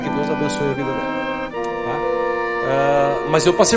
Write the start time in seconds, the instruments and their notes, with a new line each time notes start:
0.00 bassoon G3, saxophone D4, oboe B4, trumpet G5
0.76 bassoon C4, saxophone D#4, oboe C5
1.50 bassoon A#3, saxophone F4, oboe D5, trumpet A#5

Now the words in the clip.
que Deus abençoe a vida dela. Tá? Uh, mas eu passei